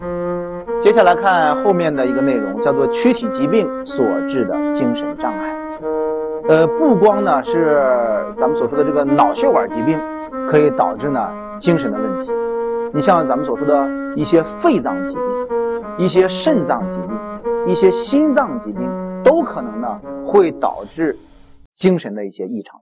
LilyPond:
\new Staff \with { instrumentName = "bassoon" } { \time 4/4 \tempo 4 = 93 f4 ais4 c'4 cis'4 | ais4 c'4 cis'4 d'4 | dis'4 dis4 ais4 c'8 ais8 | gis4 ais8 c'8 d'8 ais8 dis'4 |
c'4 gis4 cis'8 c'8 ais4 | c'4 cis'4 gis4 cis'8 b8 | ais8 gis8 fis8 f8 fis8 gis8 ais4 | gis4 fis4 gis4 cis4 | }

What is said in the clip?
接下来看后面的一个内容，叫做躯体疾病所致的精神障碍。呃，不光呢是咱们所说的这个脑血管疾病可以导致呢精神的问题，你像咱们所说的一些肺脏疾病、一些肾脏疾病、一些心脏疾病，都可能呢会导致精神的一些异常。